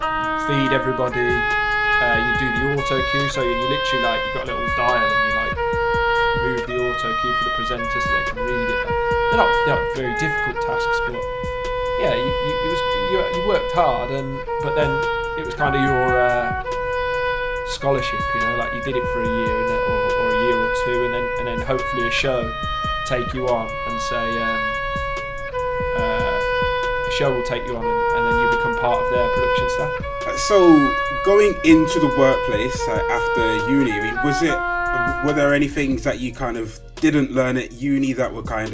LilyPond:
\new Staff \with { instrumentName = "oboe" } { \time 4/4 \tempo 4 = 54 dis'4 gis'4. cis''8 c''4 | cis''4 ais'4 dis''4 cis''8 b'8 | ais'4 gis'8 ais'8 b'2~ | b'4 ais'4 fis'4 b'4 |
cis''4 b'2~ b'8 cis''8 | dis''4 cis''2 b'4~ | b'4 ais'4 b'4 cis''4~ | cis''8 b'4 ais'4 gis'16 fis'16 f'4 | }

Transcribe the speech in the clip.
feed everybody uh, you do the auto cue so you literally like you got a little dial and you like move the auto cue for the presenter so they can read it like they're not they're not very difficult tasks but yeah, you, you it was you, you worked hard, and but then it was kind of your uh, scholarship, you know, like you did it for a year and or, or a year or two, and then and then hopefully a show take you on and say um, uh, a show will take you on, and, and then you become part of their production staff. Uh, So going into the workplace uh, after uni, I mean, was it? Were there any things that you kind of didn't learn at uni that were kind